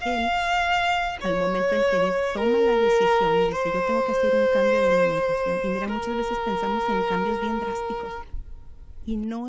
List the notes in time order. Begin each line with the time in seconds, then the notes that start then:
0.00 F5
1.21 C#5
2.36 A#4
3.52 C5
5.88 A#4